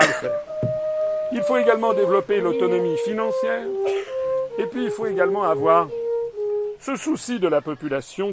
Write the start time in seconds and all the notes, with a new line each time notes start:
0.00 D#5
0.23 D5
0.47 D#5
1.36 D5
1.80 C5
2.28 A#4
3.17 C5
3.60 G4
4.06 C5
4.50 A#4
4.76 G#4
4.99 G4
5.41 G#4
5.89 A#4
6.33 G#4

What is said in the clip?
le faire. Il faut également développer l'autonomie financière, et puis il faut également avoir ce souci de la population